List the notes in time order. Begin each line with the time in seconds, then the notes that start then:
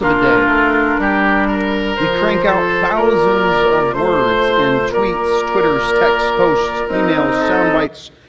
0.00 A#3 D4 F4 A#4
0.47 A3
0.98 G3 G4
1.47 A#4
1.96 F3 F4 C5
2.45 A4
2.95 A#3 A#4 D5
3.93 A3 C5
4.90 A#3 A#4 D5
6.87 C4 D#4 D#5
7.40 A4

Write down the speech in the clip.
of a day, we crank out thousands of words in tweets, Twitters, texts, posts, emails, sound bites,